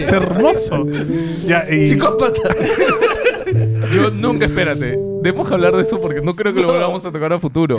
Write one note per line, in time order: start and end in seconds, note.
0.00 0.34 C#4
0.34 0.69 A3
0.72 1.05 D3
1.05 1.40 E3
1.42 1.74 F#3
1.74 2.07 G3
2.07 3.46 A3
3.51 4.19 A2
4.19 4.87 D3
4.87 5.57 G3
5.58 6.27 A3